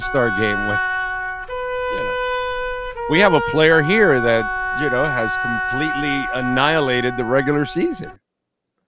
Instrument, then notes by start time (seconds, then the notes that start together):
oboe
0.00 F#4
1.48 B4
2.95 A#4
3.68 F#4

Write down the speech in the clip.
Star game when, you know, we have a player here that, you know, has completely annihilated the regular season.